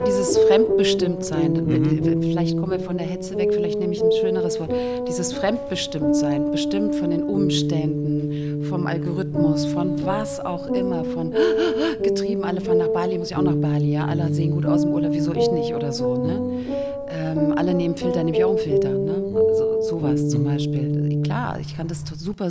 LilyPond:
\new Staff \with { instrumentName = "tuba" } { \time 4/4 \tempo 4 = 90 b8 a8 g8 fis8 e8 dis8 e4 | fis4 gis4 a4 b4 | cis'4 d'2 d4~ | d2 d'4 cis'4 |
b4 a4 g4 a4 | d2 d'4 ais4 | b4 cis'4 d'8 cis'8 b8 a8 | g4 a4 d2 | }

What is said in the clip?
dieses Fremdbestimmtsein. Mhm. Vielleicht kommen wir von der Hetze weg, vielleicht nehme ich ein schöneres Wort. Dieses Fremdbestimmtsein, bestimmt von den Umständen, vom Algorithmus, von was auch immer, von getrieben, alle fahren nach Bali, muss ich auch nach Bali, ja, alle mhm. sehen gut aus im Urlaub, wieso ich nicht oder so, ne? Mhm. Ähm, alle nehmen Filter, nehme ich auch einen Filter. Ne? Mhm. So, sowas zum mhm. Beispiel. Klar, ich kann das super,